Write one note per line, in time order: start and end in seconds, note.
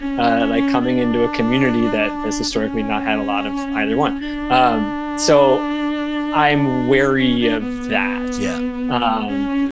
0.00 0.82 C#4
0.82 2.51 D4
2.52 4.21 C#4
4.21 7.16 D4
7.18 7.39 C#4
7.41 7.60 D4
7.60 9.28 B3
9.28 9.70 C#4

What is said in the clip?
uh, like coming into a community that has historically not had a lot of either one. Um, so i'm wary of that. Yeah. Um,